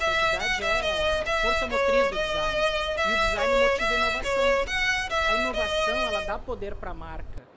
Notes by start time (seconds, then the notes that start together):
0.00 E5
0.39 F#5
0.61 E5
0.81 D#5
1.26 E5
1.70 C#5
2.11 D#5
2.97 E5
3.37 C#5
3.78 E5
4.23 C#5
4.67 F#5
5.10 E5
5.53 D#5